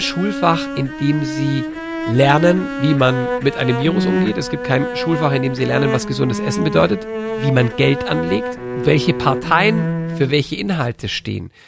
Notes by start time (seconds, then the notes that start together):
0.00 C#4
0.86 D#4
1.74 E4
2.14 D#4
2.57 C#4
3.00 B3
3.42 A#3
3.85 F#3
4.29 B3
5.59 A3
6.01 G#3
6.86 A3
7.71 B3
8.56 B2
9.42 E3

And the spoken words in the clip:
Schulfach, in dem sie lernen, wie man mit einem Virus umgeht. Es gibt kein Schulfach, in dem sie lernen, was gesundes Essen bedeutet, wie man Geld anlegt, welche Parteien für welche Inhalte stehen.